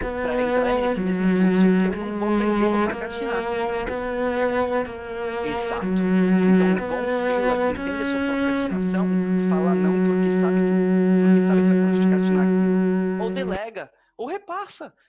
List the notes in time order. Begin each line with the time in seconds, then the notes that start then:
0.02 B3
0.96 F#3
1.94 G#3
2.90 A#3
3.88 B3
4.85 A#3
5.81 F#3
6.78 B3
7.76 C#4
8.70 F#3